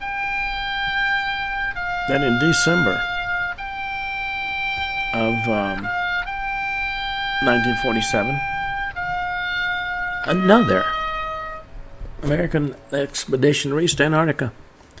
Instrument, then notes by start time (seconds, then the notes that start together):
oboe
0.00 G5
1.75 F5
3.57 G5
5.82 F5
6.25 G5
8.95 F5
10.27 D#5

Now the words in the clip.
that in December of um, 1947, another American expedition reached Antarctica,